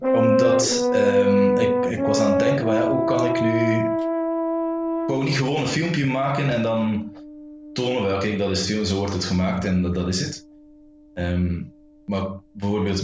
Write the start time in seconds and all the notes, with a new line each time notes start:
0.01 C4
0.68 B3
1.95 C#4
2.61 E4
5.22 D4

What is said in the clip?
omdat ehm, ik, ik was aan het denken, van, ja, hoe kan ik nu... Ik wou niet gewoon een filmpje maken en dan tonen kijk, dat is film, zo wordt het gemaakt en dat, dat is het. Ehm, maar bijvoorbeeld